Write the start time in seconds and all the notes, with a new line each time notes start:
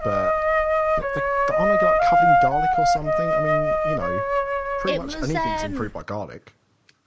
0.00 D#5
1.01 C#5
1.50 D#5
1.99 F5
2.49 F#5
2.73 F5
3.03 D#5
3.99 C#5